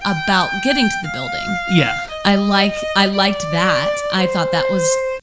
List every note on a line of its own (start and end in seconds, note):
0.00 1.03 G5
1.03 2.07 F5
2.08 3.12 D#5
3.13 4.16 D5
4.17 5.20 C5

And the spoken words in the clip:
about getting to the building. Yeah. I like I liked that. I thought that was